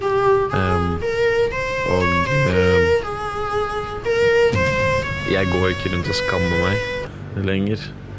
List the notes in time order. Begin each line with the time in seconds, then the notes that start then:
0.01 G4
0.50 G#4
1.01 A#4
1.51 C5
2.01 C#5
2.26 C5
2.52 A#4
3.02 G#4
4.04 A#4
4.54 C5
5.02 C#5
6.04 B4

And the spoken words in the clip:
Um, og jeg går ikke rundt og skammer meg lenger.